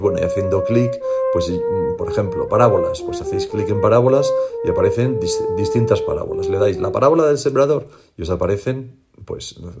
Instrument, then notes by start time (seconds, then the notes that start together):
horn
0.00 C#5
1.00 C5
1.48 A#4
1.98 G#4
2.24 A#4
2.48 C5
2.98 F4
3.23 G4
3.49 A4
3.70 A#4
4.01 C5
4.50 A#4
4.98 A4
6.25 G4
6.73 F#4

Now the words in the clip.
Bueno, y haciendo clic, pues, por ejemplo, parábolas, pues hacéis clic en parábolas y aparecen distintas parábolas. Le dais la parábola del sembrador y os aparecen, pues,